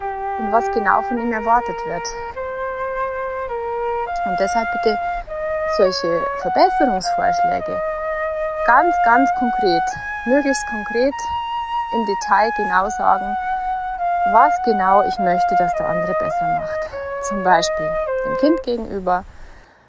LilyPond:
\new Staff \with { instrumentName = "flute" } { \time 4/4 \tempo 4 = 103 g'2 ais'2 | c''2 ais'4 f''4~ | f''4 dis''4 cis''4 fis''4 | f''4 dis''2 f''4 |
fis''4 gis''2 ais''4~ | ais''4 gis''4 fis''2 | f''4 fis''4 f''4 dis''4 | f''8 dis''8 cis''4 dis''4 c''4 | }